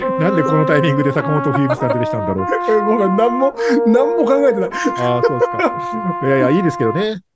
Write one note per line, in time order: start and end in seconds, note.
0.00 1.18 C4
1.18 1.76 C#4
1.79 2.37 D#4
2.37 3.53 F4
3.53 4.71 A#3
4.71 7.06 F4